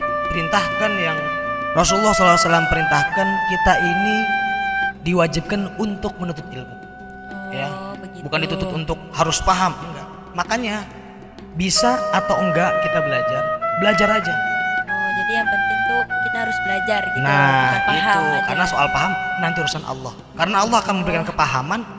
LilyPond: \new Staff \with { instrumentName = "trumpet" } { \time 4/4 \tempo 4 = 97 d''2. e''4 | fis''8 g''8 a''4 g''2 | fis''1~ | fis''1~ |
fis''2. dis''4~ | dis''2 e''4 fis''4 | gis''4 g''4 fis''2 | g''2 fis''2 | }